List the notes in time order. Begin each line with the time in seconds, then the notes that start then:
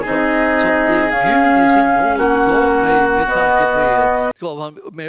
0.00 C4 D#4 G#4 D#5
1.10 C#4 F5
2.17 A#3 F#4 F#5
3.26 B3 D#5